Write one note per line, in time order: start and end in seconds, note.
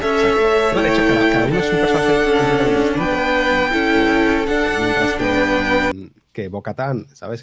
0.00 0.37 C#4
0.00 0.74 A4
0.00 1.49 C#5
0.00 0.75 E5
0.37 1.48 A3
0.74 1.48 E4
0.74 1.50 G5
1.49 2.24 D4
1.49 3.71 D4
1.49 2.96 A4
1.49 2.99 F#5
2.24 2.98 C#4
2.96 3.73 B3
2.96 3.70 B4
2.96 4.46 G5
3.71 4.47 C#4
3.71 4.45 E4
3.71 5.20 A4
4.46 5.19 D4
4.46 5.92 D4
4.46 5.18 F#5
5.18 5.92 B3
5.18 5.92 B4
5.18 5.92 G5